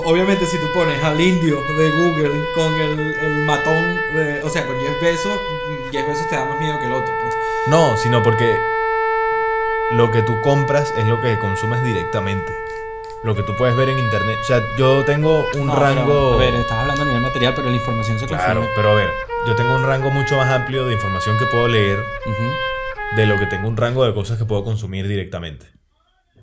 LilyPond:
\new Staff \with { instrumentName = "oboe" } { \time 4/4 \tempo 4 = 81 b'2 cis''4 b'4 | a'2 b'2 | a'1~ | a'1~ |
a'2 cis''2 | a'8 b'8 cis''2.~ | cis''4 c''4 ais'4 gis'4 | cis''2 c''4 gis'4 | }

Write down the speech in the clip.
Obviamente, si tú pones al indio de Google con el, el matón, de, o sea, con Jeff Bezos, Jeff Bezos te da más miedo que el otro, pues. No, sino porque lo que tú compras es lo que consumes directamente. Lo que tú puedes ver en internet. O sea, yo tengo un No, pero, rango. a ver, estás hablando a nivel material, pero la información se Claro, consume. pero a ver, yo tengo un rango mucho más amplio de información que puedo leer de lo que tengo un rango de cosas que puedo consumir directamente.